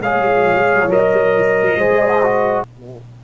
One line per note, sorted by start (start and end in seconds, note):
0.00 0.87 G#3
0.00 0.90 G#4
0.00 1.77 C#5
0.00 0.90 F5
0.87 1.76 F#3
0.87 1.78 A#4
0.87 2.64 D#5
1.76 2.64 G#3
1.76 2.22 G#4
1.76 2.64 C5
2.22 2.64 F#4